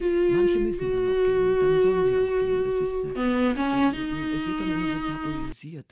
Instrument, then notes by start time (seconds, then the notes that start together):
viola
0.00 F4
0.78 F#4
3.15 B3
3.56 C#4
3.93 D#4